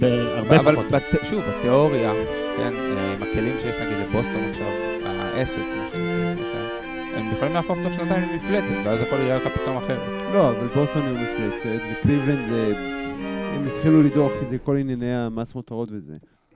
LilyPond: <<
  \new Staff \with { instrumentName = "violin" } { \time 4/4 \tempo 4 = 132 d''4 e''4 fis''4 e''8 d''8 | c''4 d''4 e''8 f''8 g''4 | f''4 g''4 a''4 g''4~ | g''4 f''4 g''2~ |
g''4 a''4. g''4 f''8~ | f''8 e''4 d''2 dis''8~ | dis''8 f''8 g''16 gis''16 g''4 gis''4 dis''8 | f''4 dis''4 cis''4 c''4 | }
  \new Staff \with { instrumentName = "violin" } { \time 4/4 a'2. b'4 | a'4. g'4. a'4~ | a'4 ais'4 c''4 d''4 | c''8 ais'8 a'4 d''4 c''4~ |
c''2~ c''8 b'4 a'8~ | a'8 g'8 a'8 b'2 c''8~ | c''8 ais'2 gis'4.~ | gis'4 ais'4 gis'8 g'8 gis'4 | }
  \new Staff \with { instrumentName = "viola" } { \time 4/4 fis'4 e'4 d'4 b4 | e'4 d'4 c'8 d'8 e'4 | d'4. e'8 f'2 | e'4 f'2 e'4~ |
e'4 f'8 e'4 d'4 c'8 | d'8 e'8 fis'8 g'2~ g'8~ | g'8 f'4 dis'2~ dis'8 | cis'4. ais8 dis'2 | }
  \new Staff \with { instrumentName = "cello" } { \time 4/4 d'4 cis'4 d'4 gis4 | a4 b4 c'4 cis'4 | d'4 g4 a4 ais4 | c'4 f4 ais4 c'4~ |
c'4 f4. g4 a8 | b8 c'4 g2 c'8~ | c'8 d'4 dis'4 c'8 ais8 c'8 | cis'4 g4 dis4 gis4 | }
>>